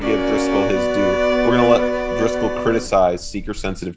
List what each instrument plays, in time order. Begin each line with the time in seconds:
0.00 cello A#3, viola C#4, violin F#4 D5
0.72 cello B3, viola B3